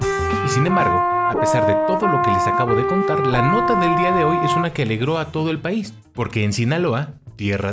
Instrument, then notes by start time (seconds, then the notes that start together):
trombone
0.00 G4
0.67 F4
1.36 D#4
2.01 F4
2.67 G4
3.35 F4